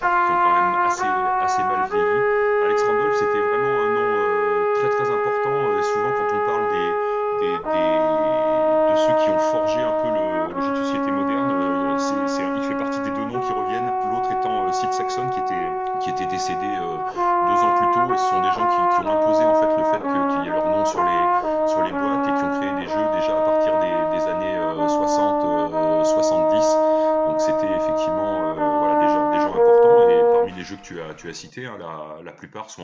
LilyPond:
\new Staff \with { instrumentName = "trombone" } { \time 4/4 \tempo 4 = 63 f'4 fis'4 gis'2~ | gis'1 | dis'2. cis'4~ | cis'2 fis'2~ |
fis'2 f'4 fis'8 f'8 | dis'4 cis'8 dis'8 f'8 dis'8 cis'4 | dis'2 d'4 dis'4~ | dis'2 d'4 ais4 | }